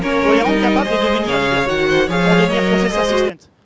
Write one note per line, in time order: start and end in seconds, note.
0.00 0.22 A#3
0.00 0.41 C#4
0.00 0.82 A#4
0.00 0.43 C#5
0.22 0.42 G#3
0.41 0.86 G3
0.41 0.82 D#4
0.41 1.27 D#5
0.83 1.26 G#3
0.83 1.66 G#4
0.83 1.24 C5
1.26 1.67 C#3
1.26 1.88 C#5
1.26 1.68 F5
1.66 2.08 D#3
1.66 2.07 F#4
1.66 2.09 F#5
1.89 2.07 C5
2.07 2.49 F3
2.07 2.50 G#4
2.07 2.89 C#5
2.07 2.48 F5
2.48 2.90 F#3
2.48 2.91 A#4
2.48 3.30 D#5
2.90 3.30 G#3
2.90 3.09 G#4
2.90 3.30 C5
3.09 3.29 F#4